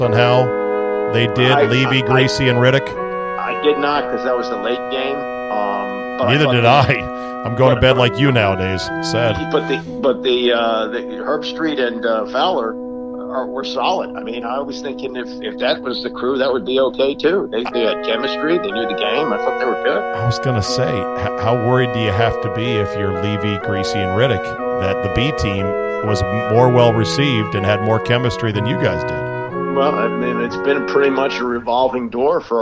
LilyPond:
<<
  \new Staff \with { instrumentName = "trumpet" } { \time 4/4 \tempo 4 = 61 gis'4. ais'8 b'4 cis''4 | dis''1 | e''8 fis''8 g''4 fis''2~ | fis''1~ |
fis''2 dis''4 fis''4~ | fis''4 dis''2~ dis''8 e''8 | fis''4 dis''4 e''8 dis''8 cis''4~ | cis''4 b'4 cis''4 ais'4 | }
  \new Staff \with { instrumentName = "horn" } { \time 4/4 dis'2 gis'8 b'4 ais'8 | b'1~ | b'1~ | b'1~ |
b'2. cis''8 b'8 | cis''4 b'2. | cis''4 b'2. | ais'4 fis'4 gis'4 fis'4 | }
  \new Staff \with { instrumentName = "trombone" } { \time 4/4 b4. cis'8 dis'4 fis'4~ | fis'1 | e'2 dis'2~ | dis'1~ |
dis'2 gis'4 fis'4~ | fis'2. gis'4 | fis'2 e'8 fis'8 gis'4 | fis'8 e'8 dis'4 cis'2 | }
  \new Staff \with { instrumentName = "tuba" } { \time 4/4 gis2. fis4 | b1 | g8 fis8 e4 b2~ | b1~ |
b2. ais4~ | ais4 b4. ais8 gis4 | ais4 b8 ais8 gis8 fis8 e4 | fis4 b,4 f4 fis4 | }
>>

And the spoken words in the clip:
on how they did I- Levy, I- Griese, and Riddick? I did not because that was the late game. Um, but Neither thought did the- I. I'm going to but- bed like you nowadays. Sad. But the but the uh, the Herbstreit and uh, Fowler are, were solid. I mean, I was thinking if if that was the crew, that would be okay too. They they had chemistry. They knew the game. I thought they were good. I was going to say, how worried do you have to be if you're Levy, Griese, and Riddick that the B team was more well received and had more chemistry than you guys did? Well, I mean, it's been pretty much a revolving door for